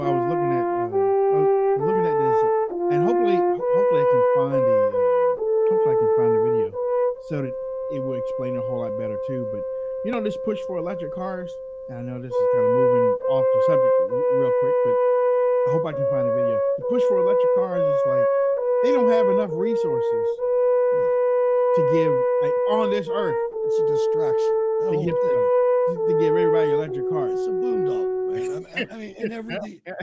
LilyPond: \new Staff \with { instrumentName = "horn" } { \time 4/4 \tempo 4 = 67 f'4 g'4 a'4 f'4 | b'4 c''8 b'8 a'4. b'8 | c''1~ | c''4.~ c''16 b'4 c''4 b'16~ |
b'4.~ b'16 cis''4 b'4 cis''16~ | cis''8. b'4 ais'4 b'4~ b'16~ | b'4.~ b'16 ais'8 a'4.~ a'16 | b'4 a'4 fis'2 | }